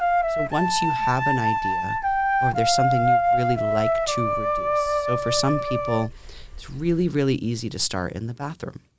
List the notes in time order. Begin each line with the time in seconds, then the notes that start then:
0.00 F5
0.22 E5
0.50 A5
2.02 G5
2.54 F5
3.55 E5
4.06 D5